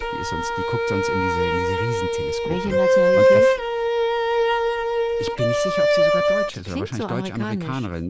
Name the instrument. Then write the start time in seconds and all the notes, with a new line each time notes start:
violin
0.00 A#4
2.70 C5
3.58 A#4
5.38 D5